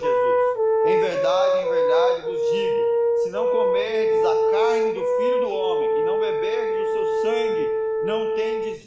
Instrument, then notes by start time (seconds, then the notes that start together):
horn
0.01 B4
0.55 A4
1.11 C#5
1.62 B4
2.22 A#4
3.32 B4
3.85 A4
4.96 B4
5.50 A4